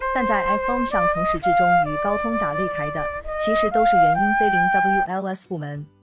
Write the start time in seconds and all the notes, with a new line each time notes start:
0.00 C5
0.90 D5
1.13 D#5
1.42 F5
1.84 D5
3.23 D#5
3.70 F5
4.14 G5